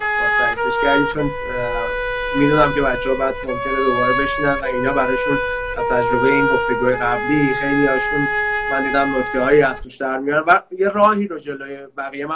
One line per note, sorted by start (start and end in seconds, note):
0.00 0.56 G#4
0.56 1.14 A#4
1.17 3.47 B4
3.47 4.62 C#5
4.63 5.77 B4
5.77 6.92 A#4
6.92 9.80 G#4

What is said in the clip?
با صریفش کردی. چون می‌دونم که بچه ها بعد ممکنه دوباره بشینن و اینا براشون از تجربه این گفتگوی قبلی خیلی هاشون من دیدم نکته هایی از توش در میارن و یه راهی رو جلوی بقیه من